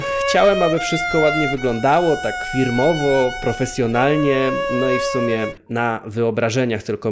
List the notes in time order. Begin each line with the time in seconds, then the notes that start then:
0.00 C#5
0.37 D#5
0.76 F5
1.57 F#5
3.93 C#5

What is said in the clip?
chciałem, aby wszystko ładnie wyglądało, tak firmowo, profesjonalnie, no i w sumie na wyobrażeniach tylko